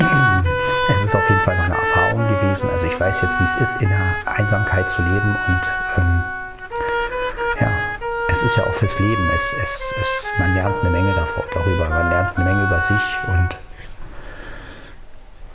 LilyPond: \new Staff \with { instrumentName = "oboe" } { \time 4/4 \tempo 4 = 141 fis'4 b'4. a'4 gis'8 | a'4 cis'4 b4 fis'4~ | fis'4 gis'4 fis'2~ | fis'2.~ fis'8. ais'16~ |
ais'8. b'8 ais'8 gis'4 ais'4~ ais'16~ | ais'8. cis''2~ cis''16 c''4 | gis'4 ais'2 b'4 | f'4 fis'2. | }